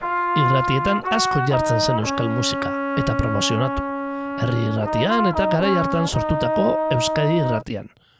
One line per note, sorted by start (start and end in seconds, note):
0.01 1.03 F4
1.04 1.51 F#4
1.51 2.02 D#4
2.02 4.82 C#4
4.85 5.09 D#4
5.09 5.33 F4
5.33 5.59 D#4
5.61 6.12 C#4
6.12 7.63 D#4